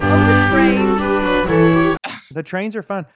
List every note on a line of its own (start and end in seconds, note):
0.00 0.48 G2
0.00 0.49 B3
0.00 0.50 D4
0.00 0.73 G4
0.48 1.21 G3
0.48 0.97 C4
0.48 0.75 E4
0.75 0.98 F#4
0.75 1.00 A4
0.97 1.46 D4
0.97 1.23 G4
0.97 1.48 B4
1.21 1.46 F#3
1.21 1.47 B4
1.47 1.97 E3
1.47 1.96 E4
1.47 1.72 A4
1.47 1.97 C#5
1.73 1.97 G4